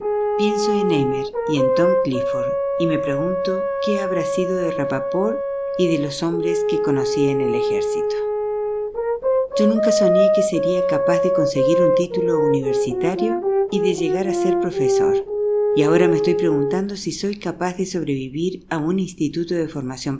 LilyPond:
\new Staff \with { instrumentName = "horn" } { \time 4/4 \tempo 4 = 114 gis'2~ gis'8 ais'8 c''4 | cis''1~ | cis''1 | gis'1~ |
gis'4 ais'8 c''8 cis''8 dis''4. | cis''2 c''4 ais'4 | gis'8 fis'8 f'8 g'8 gis'8 fis'8 f'4 | g'4 gis'2. | }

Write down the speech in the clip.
Pienso en Emer y en Tom Clifford y me pregunto qué habrá sido de Rapaport y de los hombres que conocí en el ejército. Yo nunca soñé que sería capaz de conseguir un título universitario y de llegar a ser profesor. Y ahora me estoy preguntando si soy capaz de sobrevivir a un instituto de formación